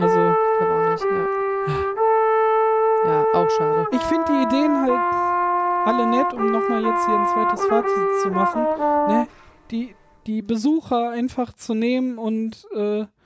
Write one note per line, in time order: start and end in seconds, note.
0.00 0.98 A4
1.00 1.96 G4
1.96 3.91 A4
3.91 4.88 E4
4.88 6.34 F4
6.38 6.83 G4
6.83 7.56 F4
7.59 7.69 G4
7.69 7.81 G#4
7.83 8.31 G4
8.32 8.54 F4
8.54 8.78 D#4
8.78 9.26 D4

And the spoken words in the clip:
Also, ich glaube auch nicht, ja. Ja, auch schade. ich finde die Ideen halt alle nett, um nochmal jetzt hier ein zweites Fazit zu machen, ne? Die, die Besucher einfach zu nehmen und äh,